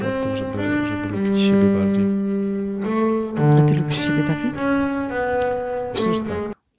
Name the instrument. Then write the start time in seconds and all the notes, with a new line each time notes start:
double bass
0.00 C4
0.57 D4
1.12 G3
2.84 A3
3.37 D3
3.97 D4
4.55 C#4
5.09 B3
5.98 A3
6.26 G#3